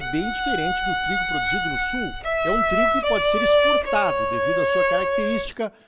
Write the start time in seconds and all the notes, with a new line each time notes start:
0.00 F#5
2.24 E5
3.02 D5
3.85 C#5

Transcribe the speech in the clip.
bem diferente do trigo produzido no Sul. É um trigo que pode ser exportado devido à sua característica